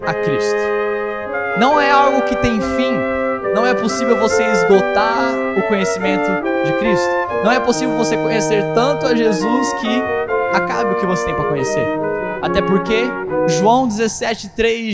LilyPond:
<<
  \new Staff \with { instrumentName = "trumpet" } { \time 4/4 \tempo 4 = 140 dis''2. f''4 | g''2 e''2 | d''4 e''4 f''4 g''4 | e''2 f''4 g''4 |
a''4 gis''8 g''2~ g''8~ | g''4. gis''8 ais''4 dis''4 | f''4 d''2 dis''4 | b'4 cis''4 ais'4 b'4 | }
  \new Staff \with { instrumentName = "horn" } { \time 4/4 c''2.~ c''8 ais'16 a'16 | d''2 c''2 | b'4 c''2 d''4 | c''4 e''4 d''4 c''4~ |
c''4 d''4 ais'2~ | ais'2. a'8 ais'8 | c''4 ais'2.~ | ais'8 gis'16 fis'16 gis'4 fis'2 | }
  \new Staff \with { instrumentName = "trombone" } { \time 4/4 gis'1 | g'1~ | g'2 a'4 g'4~ | g'4 a'8 ais'8 a'4 g'4 |
f'2 dis'2~ | dis'2 f'4 fis'4 | f'2. dis'4~ | dis'4 cis'2 b4 | }
  \new Staff \with { instrumentName = "tuba" } { \time 4/4 gis2. cis'4 | b2 c'2 | g4 c'8 b8 a4 b4 | c'4 cis'4 d'4 e'4 |
f'4 ais4 dis2~ | dis4 dis'4 d'8 cis'8 c'8 ais8 | a8 f8 ais4. gis8 g8 dis8 | gis8 fis8 f4 fis4 dis4 | }
>>